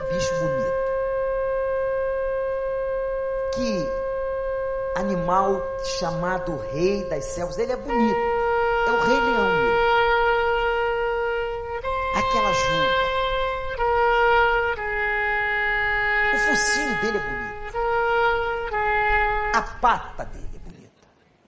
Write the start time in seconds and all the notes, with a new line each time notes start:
0.00 C5
7.88 A#4
11.83 C5
13.77 A#4
14.76 G#4
17.74 A#4
18.71 G#4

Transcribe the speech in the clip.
bicho bonito que animal chamado rei das selvas, ele é bonito. É o rei leão mesmo. Aquela juba. O focinho dele é bonito. A pata dele é bonita.